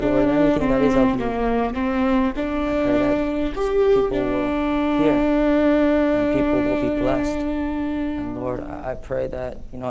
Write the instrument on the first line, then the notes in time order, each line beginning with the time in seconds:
viola
0.00 D4
0.59 C4
1.18 A#3
1.74 C4
2.35 D4
3.55 G4
4.11 D4